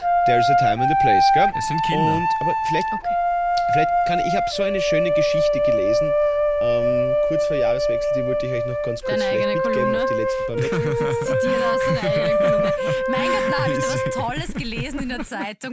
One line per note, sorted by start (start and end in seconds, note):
0.00 0.75 F5
0.76 1.51 G5
1.51 3.01 A5
3.02 4.51 F5
4.51 9.01 D5
9.02 10.52 C5
10.52 11.25 A#4
11.25 12.00 C5
12.02 12.77 D5
12.77 14.27 C5